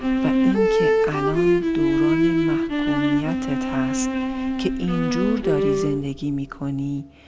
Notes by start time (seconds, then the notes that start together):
0.00 C4
0.54 A4
1.12 G4
1.34 F4
1.62 E4
2.69 D4
3.23 C4
4.87 B3
5.43 G3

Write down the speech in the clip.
و اینکه الان دوران محکومیتت هست که اینجور داری زندگی می‌کنی